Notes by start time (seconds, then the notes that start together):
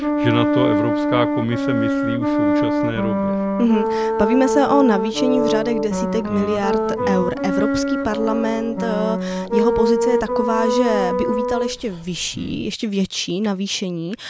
0.00 D4
1.49 C#4
2.19 D4
2.95 G3
3.66 A3
5.12 D3
5.89 F#3
6.22 G#3
6.61 A3
6.95 B3
7.34 C#4
8.06 C#3
8.75 F#3
9.49 A#3
10.26 B3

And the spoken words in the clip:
že na to Evropská komise myslí už v současné době. Mm-hmm. Bavíme se o navýšení v řádech desítek mm. miliard mm. eur. Evropský parlament, eh, jeho pozice je taková, že by uvítal ještě vyšší, mm. ještě větší navýšení